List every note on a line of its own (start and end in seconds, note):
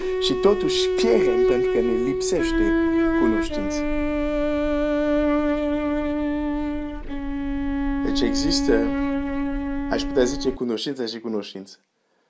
0.00 2.35 F#4
2.37 3.49 E4
3.49 7.02 D4
7.08 10.57 C#4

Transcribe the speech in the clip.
și totuși pierem pentru că ne lipsește cunoștință. Deci există, aș putea zice, cunoștință și cunoștință.